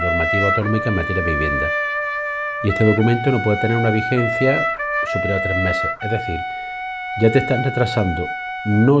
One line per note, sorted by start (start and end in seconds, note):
0.00 0.59 E5
0.64 2.68 D5
2.68 2.98 E5
2.99 4.16 F#5
4.16 4.76 E5
4.78 5.06 D5
5.06 5.95 E5
6.00 8.91 F#5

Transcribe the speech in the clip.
normativa autonómica en materia de vivienda. Y este documento no puede tener una vigencia superior a tres meses. Es decir, ya te están retrasando no